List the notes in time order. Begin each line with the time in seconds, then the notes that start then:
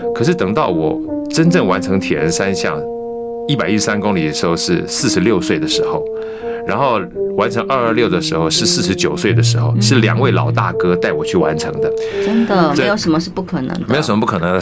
0.00 A#3
0.68 D#4
1.07 D4
1.44 C4
2.17 A#3
4.99 D#4
5.70 A3
6.40 A#3
7.14 G3
7.81 D#3
8.56 F3
9.28 A#2
10.71 A3
11.38 A#3
11.74 A3
12.11 G3
12.50 F3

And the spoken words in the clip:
可是等到我真正完成铁人三项一百一十三公里的时候，是四十六岁的时候。然后完成二二六的时候是四十九岁的时候，是两位老大哥带我去完成的。真的没有什么是不可能的，没有什么不可能的。